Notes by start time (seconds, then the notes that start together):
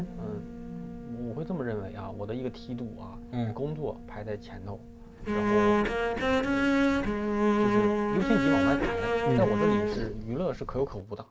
0.00 A#3
5.26 G#3
5.87 A#3
6.20 C4
6.44 C#4
7.04 G#3
8.20 C#4
8.84 A#3
9.40 G#3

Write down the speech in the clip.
嗯，我会这么认为啊，我的一个梯度啊，嗯。工作排在前头，然后呃，就是优先级往外排，嗯。在我这里是娱乐是可有可无的。